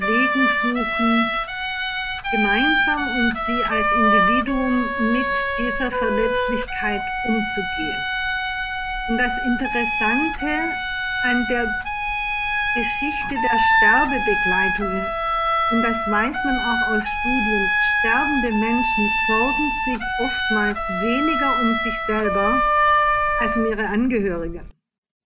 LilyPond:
\new Staff \with { instrumentName = "oboe" } { \time 4/4 \tempo 4 = 81 d''4 e''4 fis''4 g''4 | fis''8 e''8 d''4 cis''2 | b'4 fis''2.~ | fis''4 gis''4 fis''2 |
gis''2 a''4 gis''4 | e''2 fis''4 gis''4~ | gis''4 a''2 fis''4 | e''2 d''2 | }